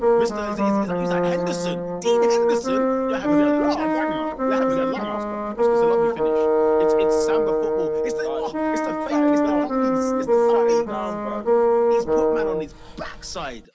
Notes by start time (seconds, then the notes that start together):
0.00 A#3
0.28 G#3
0.56 G3
0.86 F3
2.02 A#3
2.63 C4
3.23 D4
3.77 D#4
4.37 C4
4.96 G#3
5.56 A#3
6.16 D#3
8.52 D#4
9.09 D4
9.68 C4
10.26 A#3
10.85 G#3
11.44 A#3
12.06 D#3